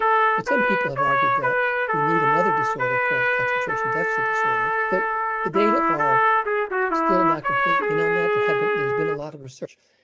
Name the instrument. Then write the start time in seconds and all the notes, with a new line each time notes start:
trumpet
0.00 A4
0.46 B4
0.96 C#5
1.41 B4
1.87 A4
2.78 B4
3.68 A4
5.54 E4
5.98 A4
6.45 G#4
6.70 F#4
6.90 E4
7.43 C#5
7.81 G#4